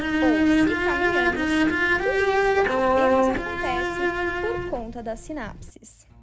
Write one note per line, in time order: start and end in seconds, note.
0.00 0.67 D#4
0.67 1.34 F4
1.35 1.68 D#4
1.69 1.99 F4
1.99 2.66 G4
2.68 3.34 C4
3.36 4.70 F4